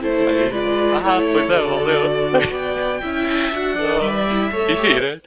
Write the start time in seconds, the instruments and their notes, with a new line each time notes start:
0.00 cello A3, viola E4, violin A4 C5
0.50 cello G#3, viola F4, violin B4 D5
1.02 cello A3, viola E4, violin A4 C#5
1.48 cello D3, viola F#4, violin D5
2.50 cello B3, violin D5 G5
3.02 cello C#4, viola E4, violin E5
3.51 cello D4, viola F#4, violin F#5
3.75 viola A4, violin D5
4.00 cello G3, viola B4, violin E5
4.29 viola E4
4.51 cello A3, viola A4, violin C#5
4.77 viola G4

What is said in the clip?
Aí eu, ah, pois é, valeu. então, enfim, né?